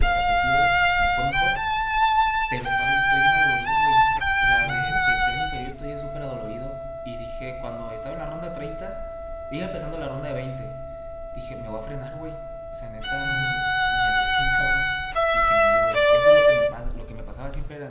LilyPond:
\new Staff \with { instrumentName = "violin" } { \time 4/4 \tempo 4 = 115 f''2~ f''8 g''8 a''4~ | a''4 g''2 a''4 | g''4 fis''2 e''4~ | e''1~ |
e''1~ | e''1~ | e''4 fis''2.~ | fis''4 e''4. d''4. | }